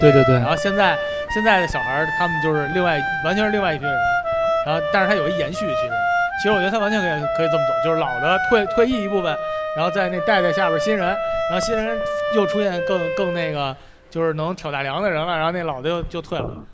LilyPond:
\new Staff \with { instrumentName = "clarinet" } { \time 4/4 \tempo 4 = 142 e''4 d''2 ais''4 | a''2 g''2~ | g''4 f''4 e''4 d''4~ | d''4 dis''4 f''4 g''4 |
gis''4 e''2 fis''4~ | fis''8 e''8 dis''2. | d''2 e''2 | d''2 c''2 | }